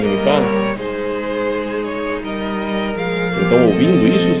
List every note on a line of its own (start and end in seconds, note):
0.00 0.76 G3
0.00 0.73 A#3
0.00 0.75 A#4
0.00 0.40 D#5
0.41 0.77 C#5
0.76 2.21 G#3
0.76 2.94 D#4
0.76 2.23 G#4
0.76 1.84 C5
1.84 2.20 C#5
2.21 2.95 G3
2.21 3.32 A#4
2.21 2.96 D#5
2.94 4.40 F3
2.94 3.31 G#3
2.94 3.66 F5
3.31 3.67 A#3
3.31 3.70 G4
3.66 4.40 C4
3.66 4.40 A4
3.66 4.39 D#5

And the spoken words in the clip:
ele me fala. Então, ouvindo isso, os